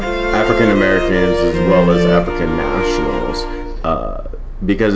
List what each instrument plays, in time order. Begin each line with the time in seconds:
0.00 cello A3, viola F4, violin C5 F5
0.74 cello A#3, violin D#5
1.12 violin A#4 D5
1.52 cello F3, violin C5
1.89 violin A4 D5
2.24 cello A#3, viola D4, violin F4 A#4